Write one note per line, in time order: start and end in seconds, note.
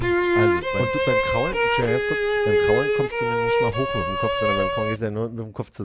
0.01 0.61 F4
0.61 1.52 C5
1.52 1.83 A#4
1.86 3.09 G#4
3.10 3.72 A#4
3.72 4.96 C#5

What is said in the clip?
Also beim, und du beim Kraulen, Entschuldigung, ganz kurz, beim Kraulen kommst du nicht mal hoch mit dem Kopf, sondern beim Kraulen gehst du ja nur mit dem Kopf zur